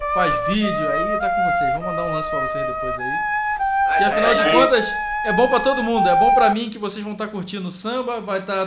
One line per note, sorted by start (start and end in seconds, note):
0.00 0.56 D5
0.60 1.19 D#5
1.19 1.79 F5
1.79 2.98 D#5
2.98 3.57 G#5
3.58 4.11 G5
4.11 4.70 D#5
4.72 5.91 G#5
5.94 6.53 G5